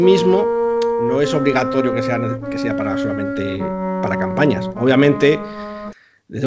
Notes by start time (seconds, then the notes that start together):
0.00 A#3
1.21 C4
2.40 C#4
3.58 F#3
4.74 G#3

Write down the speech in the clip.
mismo no es obligatorio que sea, que sea para solamente para campañas. Obviamente, desde